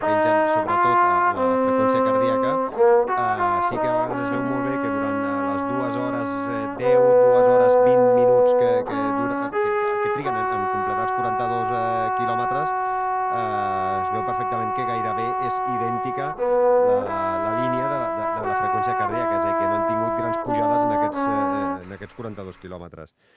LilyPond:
\new Staff \with { instrumentName = "trombone" } { \time 4/4 \tempo 4 = 88 dis'4 f'4 c'2 | ais8 fis'8 f'8 dis'8 cis'2~ | cis'2 b2~ | b4 cis'4 gis'4 fis'4~ |
fis'1~ | fis'1 | b4 e'2 fis'4 | e'2 d'4 cis'4 | }